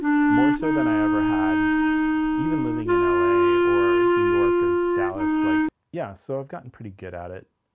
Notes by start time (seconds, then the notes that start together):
0.00 D4
0.59 D#4
2.85 F4
5.14 D#4